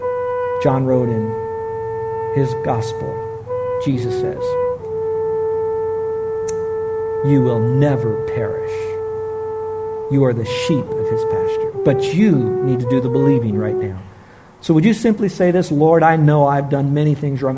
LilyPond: \new Staff \with { instrumentName = "horn" } { \time 4/4 \tempo 4 = 138 b'2 a'2~ | a'1 | b'4 fis'4 b'4 a'4~ | a'1~ |
a'1~ | a'1 | b'4 a'2 g'4 | fis'4. b'8 ais'4 fis'4 | }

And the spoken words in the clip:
John wrote in his gospel, Jesus says, You will never perish. You are the sheep of his pasture. But you need to do the believing right now. So would you simply say this, Lord, I know I've done many things wrong.